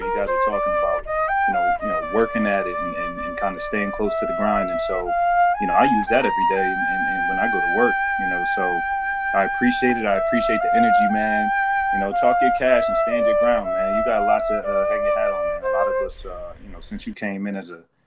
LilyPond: \new Staff \with { instrumentName = "flute" } { \time 4/4 \tempo 4 = 119 ais'8 c''8 d''4 dis''8 g''8 f''8 dis''8 | d''1 | e''2 f''4 gis''4 | g''16 ais''8. g''2.~ |
g''1 | e''4 f''4 g''2 | f''4 e''4 d''4 e''4 | f''8 e''8 d''2 c''4 | }